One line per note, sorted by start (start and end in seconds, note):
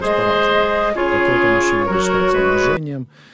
0.00 0.94 G#3
0.00 0.92 G#4
0.00 0.92 C5
0.00 0.95 D#5
0.94 1.87 C#3
0.94 1.87 F4
0.94 1.86 G#4
0.94 2.77 C#5
1.86 2.32 F#3
1.86 2.77 F#4
1.86 2.32 A#4
2.32 2.77 G#3
2.32 2.77 B4